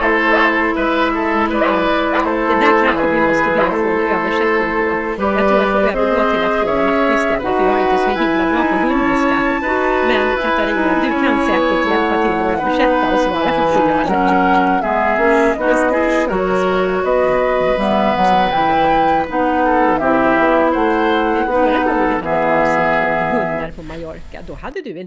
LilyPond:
<<
  \new Staff \with { instrumentName = "flute" } { \time 4/4 \tempo 4 = 81 c''4 e''4 d''4 c''4 | b'4 c''2 d''4 | dis''4 e''4 fis''4 gis''4 | a''2 gis''2 |
fis''2 gis''4 fis''4 | e''4 dis''4 cis''4 dis''4 | e''8 fis''8 g''4 fis''4 e''4 | fis''2 e''2 | }
  \new Staff \with { instrumentName = "oboe" } { \time 4/4 a'4 b'8 a'8 b'4 a'4 | gis'4 a'2 b'4 | c''4 cis''4 b'2 | cis''4 b'2 cis''4~ |
cis''4 b'2 ais'4 | gis'4 fis'8 gis'8 ais'4 b'4~ | b'2~ b'8 a'8 g'4 | c''4 b'8 a'8 gis'2 | }
  \new Staff \with { instrumentName = "clarinet" } { \time 4/4 e'1~ | e'2. g'4 | gis'2 fis'4 e'4~ | e'4 fis'4 e'2~ |
e'4 dis'4 e'8 dis'8 cis'4 | b8 cis'8 dis'8 e'8 fis'2 | b4 e'4 dis'4 e'4~ | e'4 dis'4 b2 | }
  \new Staff \with { instrumentName = "bassoon" } { \time 4/4 a4 gis2 a4 | e4 a2 g4 | c'4 cis'4 dis'4 e'8 dis'8 | cis'4 dis'4 e'8 dis'8 cis'8 b8 |
a4 b4 e4 fis4 | gis8 ais8 b4 fis4 b4 | g8 fis8 e4 b4 c'8 b8 | a4 b4 e2 | }
>>